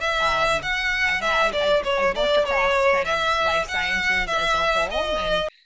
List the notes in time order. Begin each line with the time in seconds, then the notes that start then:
0.00 E5
0.62 F#5
1.21 E5
1.52 D5
1.83 C#5
2.15 D5
2.45 C#5
3.04 E5
3.68 F#5
4.27 E5
4.90 D#5